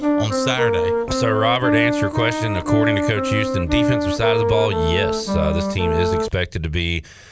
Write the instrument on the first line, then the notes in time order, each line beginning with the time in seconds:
bassoon
0.00 D4
0.29 C4
0.56 A#3
1.06 C4
1.61 D4
2.12 D#4
2.65 D4
3.14 C4
3.67 D4
4.21 A#3
4.69 A3
5.26 G3
5.77 A3